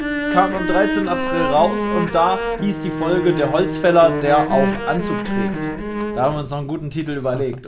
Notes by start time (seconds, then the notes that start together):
0.00 D4
0.56 D#4
1.05 C4
1.56 G#3
2.08 A#3
2.59 D#3
4.01 D3
4.24 D#3
4.49 G3
4.75 A#3
4.99 G#3
5.27 G3
5.52 D#3
5.79 G#3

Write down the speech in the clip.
kam am 13. April raus und da hieß die Folge Der Holzfäller, der auch Anzug trägt. Da haben wir uns noch einen guten Titel überlegt.